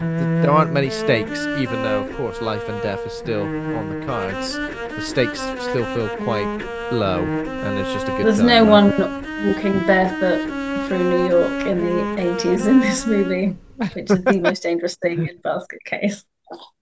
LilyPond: \new Staff \with { instrumentName = "cello" } { \time 4/4 \tempo 4 = 143 e2 a4 d'4 | c'4 ais2~ ais8. dis16~ | dis4.~ dis16 ais8 c'8 d'8 ais8 dis'16~ | dis'16 d'8 c'8 b8 c'8 ais8 gis4 ais16~ |
ais8. dis4 c'2~ c'16 | cis'2 dis'4 e'4 | dis'4 cis'4 c'4 cis'4 | gis4 ais4 c'4 cis'4 | }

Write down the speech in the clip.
th- there aren't many stakes, even though, of course, life and death is still on the cards. The stakes still feel quite low, and it's just a good. There's time, no right? one walking barefoot through New York in the 80s in this movie, which is the most dangerous thing in Basket Case.